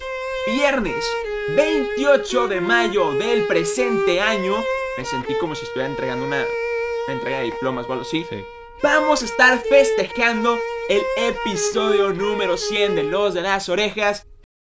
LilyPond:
\new Staff \with { instrumentName = "violin" } { \time 4/4 \tempo 4 = 143 c''2 ais'4 gis'4~ | gis'4. fis'8 f'4 gis'4~ | gis'4 g'4 c''2 | ais'8 a'8 ais'2.~ |
ais'1~ | ais'4 c''4 ais'4 a'4 | ais'2 c''4 ais'8 gis'8 | g'4 ais'4 gis'2 | }